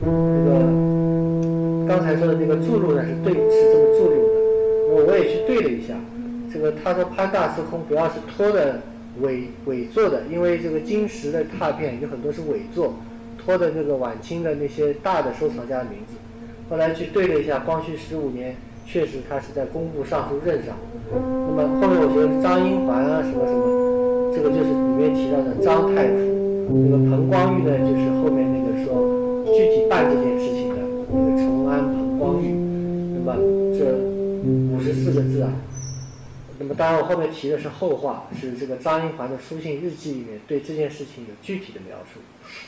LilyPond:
\new Staff \with { instrumentName = "tuba" } { \time 4/4 \tempo 4 = 54 e2. a4~ | a4 ais2.~ | ais1~ | ais1~ |
ais2. c'4~ | c'4 b4 c'4 g4 | c4 c'4 b8 a8 b4 | c'4 f4 g4 c4 | }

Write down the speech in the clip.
那个刚才说的那个注入呢是对，是这么注入的。那我也去对了一下，这个他说潘大司空主要是托的伪伪作的，因为这个金石的拓片有很多是伪作，托的那个晚清的那些大的收藏家的名字。后来去对了一下，光绪十五年。确实，他是在工部尚书任上。那么后面我觉得张英环啊，什么什么，这个就是里面提到的张太仆。那个彭光玉呢，就是后面那个说具体办这件事情的那个崇安彭光玉。那么这五十四个字啊，那么当然我后面提的是后话，是这个张英环的书信日记里面对这件事情有具体的描述。